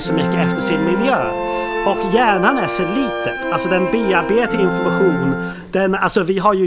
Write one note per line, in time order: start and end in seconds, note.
0.00 0.57 F3
0.00 1.14 C4
0.00 0.58 A4
0.00 1.11 F5
0.57 1.13 G3
0.57 1.12 A#4
1.12 2.24 A3
1.12 3.36 F4
1.12 1.68 C5
1.12 2.24 A5
1.70 2.23 A4
2.23 3.35 A#3
2.23 3.34 D5
2.23 4.43 G5
3.35 4.46 C4
3.35 4.46 E4
3.35 3.94 C5
3.94 4.43 A#4
4.43 5.57 C4
4.43 5.54 A4
4.43 5.54 F5
4.49 5.60 F3